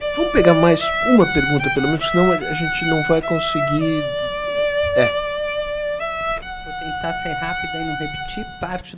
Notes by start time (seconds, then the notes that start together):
0.01 D5
0.80 E5
1.19 F#5
1.59 G5
1.76 F#5
2.00 E5
2.40 F#5
3.22 E5
3.80 D5
5.99 E5
6.41 F#5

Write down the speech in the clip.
Vamos pegar mais uma pergunta, pelo menos, senão a gente não vai conseguir. É. Vou tentar ser rápida e não repetir parte